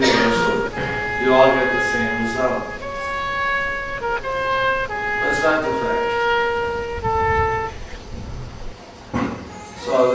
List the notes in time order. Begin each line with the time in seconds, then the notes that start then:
0.00 A#4
0.71 G#4
2.80 C#5
4.01 A#4
4.23 C5
4.88 G#4
5.62 A#4
7.02 A4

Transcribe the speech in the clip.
worship, you all get the same result. But it's not the fact. So